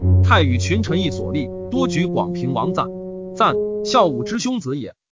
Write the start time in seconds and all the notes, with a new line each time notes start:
0.00 F#2
0.87 F#3
1.74 F3
2.60 F#3
3.47 G#3